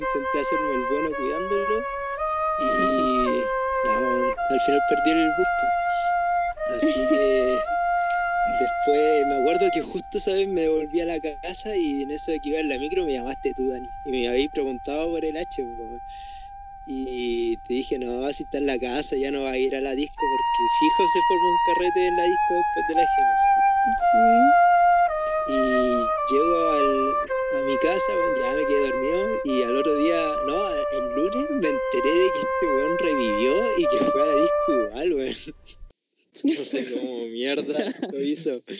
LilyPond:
\new Staff \with { instrumentName = "flute" } { \time 4/4 \tempo 4 = 55 c''4 cis''4 dis''4 c''4 | f''2 dis''4 f''4~ | f''4 g''2.~ | g''1~ |
g''2~ g''8 ais''4. | gis''4 g''4 f''4 dis''4 | d''4 c''2 d''4~ | d''4 c''2 d''4 | }